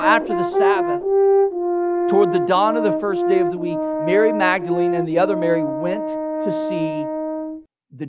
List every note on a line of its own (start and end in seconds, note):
0.00 0.24 D#4
0.28 0.52 F4
0.52 0.75 G4
0.75 1.00 F4
1.01 1.50 G4
1.50 2.52 F4
2.54 3.04 D#4
3.07 3.55 F4
3.55 4.56 D#4
4.57 5.08 F4
5.08 7.63 D#4